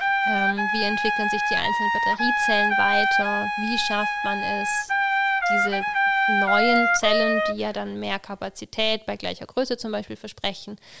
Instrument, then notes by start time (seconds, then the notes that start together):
trumpet
0.00 G5
0.56 G#5
1.62 A#5
2.17 G#5
2.70 G5
3.23 G#5
4.88 G5
5.41 F5
5.71 G5
5.81 G#5
5.94 G5
6.47 F5
7.02 D#5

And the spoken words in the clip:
Ähm, wie entwickeln sich die einzelnen Batteriezellen weiter? Wie schafft man es, diese neuen Zellen, die ja dann mehr Kapazität bei gleicher Größe zum Beispiel versprechen,